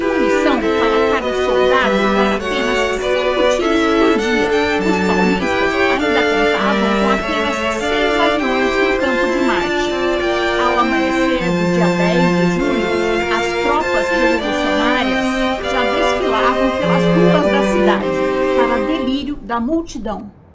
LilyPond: <<
  \new Staff \with { instrumentName = "violin" } { \time 4/4 \tempo 4 = 100 b'4 e''4 dis''4 e''4 | fis''4 d''4 e''4 fis''8 g''8 | a''4 g''4 f''4 e''4~ | e''4 f''4 g''4 a''4~ |
a''4 g''2 a''4~ | a''4 f''2 a''4 | g''2 f''4 dis''4 | d''2 c''2 | }
  \new Staff \with { instrumentName = "violin" } { \time 4/4 g'4 a'4 b'2 | cis''4 b'4 a'2~ | a'4 b'8 cis''8 d''2 | cis''4 d''4 c''2 |
d''2 c''2~ | c''2 ais'4 c''4 | d''4 dis''4 d''4 c''4~ | c''4 b'4 g'2 | }
  \new Staff \with { instrumentName = "viola" } { \time 4/4 e'2 fis'4 g'4 | fis'2 e'4 d'4~ | d'4 g'4 a'4 ais'4 | a'2 g'4 f'4~ |
f'2 e'4 f'4~ | f'2.~ f'8 e'8 | d'4 c'4 g'2 | gis'4 g'8 f'8 dis'2 | }
  \new Staff \with { instrumentName = "cello" } { \time 4/4 e'8 d'8 c'4 b4 g4 | a4 b4 cis'4 d'4 | fis4 e'4 d'4 g4 | a4 d'4 e'4 f'8 e'8 |
d'8 c'8 ais4 c'4 f4~ | f4 a4 ais4 f'4 | b4 c'4 b4 c'4 | f4 g4 c'2 | }
>>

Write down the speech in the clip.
munição para cada soldado dar apenas cinco tiros por dia. Os paulistas ainda contavam com apenas seis aviões no campo de Marte. Ao amanhecer do dia 10 de julho, as tropas revolucionárias já desfilavam pelas ruas da cidade, para delírio da multidão.